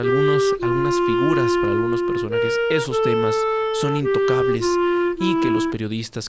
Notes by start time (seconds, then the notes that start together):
0.00 G4
0.58 F4
2.28 A#4
2.89 A4
4.01 G4
4.58 F4
5.16 E4